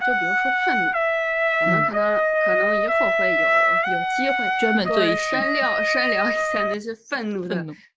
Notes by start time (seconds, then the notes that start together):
0.00 F#5
0.93 E5
1.93 D#5
2.88 E5
3.83 F#5
4.85 D#5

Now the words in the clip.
就比如说愤怒，我们可能可能以后会有有机会专门做深聊深聊一下那些愤怒的